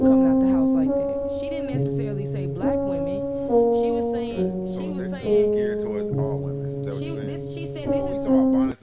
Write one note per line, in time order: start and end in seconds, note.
0.00 0.85 C4
0.85 1.72 C#4
1.73 2.60 C#3
2.62 3.48 C#4
3.48 4.35 A#3
4.35 5.22 F#3
5.24 6.11 G#3
6.11 7.85 C#3
7.85 8.26 C#4
8.26 8.69 C4